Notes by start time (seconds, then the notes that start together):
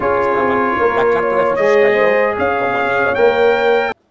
0.00 C#4 F4 G#4 C#5
0.37 C4
0.78 A#3 A#4
1.20 C#5
1.55 G#3 G#4 D#5
1.93 C5
2.36 C#4 C#5 F5
3.14 A#3 A#4 G5